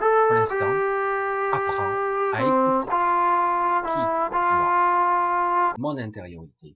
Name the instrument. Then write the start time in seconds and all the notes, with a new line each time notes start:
trombone
0.00 A4
0.49 G4
2.37 C4
2.90 F4
3.83 E4
4.32 F4